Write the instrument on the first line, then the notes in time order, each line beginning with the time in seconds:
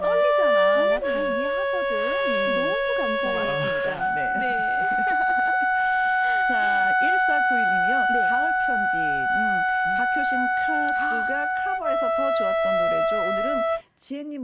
clarinet
0.00 D5
1.01 C#5
3.97 F#5
11.82 E5